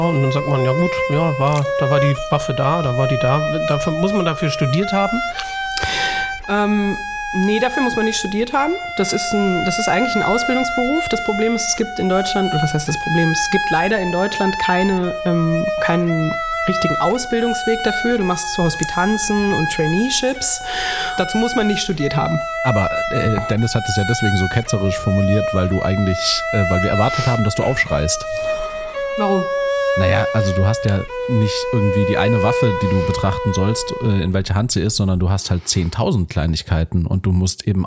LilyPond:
\new Staff \with { instrumentName = "violin" } { \time 4/4 \tempo 4 = 56 c''4. cis''8 dis''2~ | dis''8 f''8 g''4 gis''2 | f''2. fis''4 | gis''4 a''4 dis''4 e''4 |
fis''4 gis''2 fis''4~ | fis''8 e''4. fis''4 dis''4 | e''2 dis''4 cis''4~ | cis''4 b'2. | }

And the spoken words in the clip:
und dann sagt man, ja gut, ja, war, da war die Waffe da, da war die da. Dafür, muss man dafür studiert haben? Ähm, Nee, dafür muss man nicht studiert haben. Das ist, ein, das ist eigentlich ein Ausbildungsberuf. Das Problem ist, es gibt in Deutschland, was heißt das Problem? Es gibt leider in Deutschland keine, ähm, keinen richtigen Ausbildungsweg dafür. Du machst so Hospitanzen und Traineeships. Dazu muss man nicht studiert haben. Aber äh, Dennis hat es ja deswegen so ketzerisch formuliert, weil du eigentlich, äh, weil wir erwartet haben, dass du aufschreist. Warum? Naja, also du hast ja nicht irgendwie die eine Waffe, die du betrachten sollst, äh, in welcher Hand sie ist, sondern du hast halt 10.000 Kleinigkeiten und du musst eben